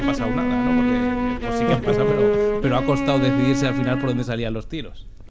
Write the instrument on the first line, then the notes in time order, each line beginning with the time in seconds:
viola
0.00 C#4
0.17 B3
1.41 A#3
1.83 G#3
2.62 C#4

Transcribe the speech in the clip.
ha pasado nada, ¿no? Porque, o sí que han pasado, pero, pero ha costado decidirse al final por dónde salían los tiros.